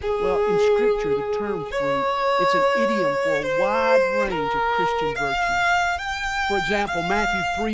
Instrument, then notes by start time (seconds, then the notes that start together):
violin
0.01 G#4
1.71 C#5
3.42 C5
4.30 A#4
5.15 F5
5.98 G5
6.86 F5